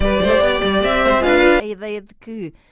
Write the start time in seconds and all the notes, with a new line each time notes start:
0.00 G3 G4 B4 D5
0.22 A3 C5
0.40 B3 D5
0.63 G3
0.83 C4 E5
1.04 C5
1.19 D4 F4 B4 F5